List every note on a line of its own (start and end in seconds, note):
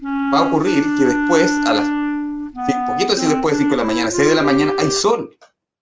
0.00 0.61 C#4
0.61 2.50 D4
2.52 3.13 B3
3.13 3.45 C4
3.47 3.78 D4
3.78 4.10 E4
4.10 4.40 F4
4.40 5.03 G4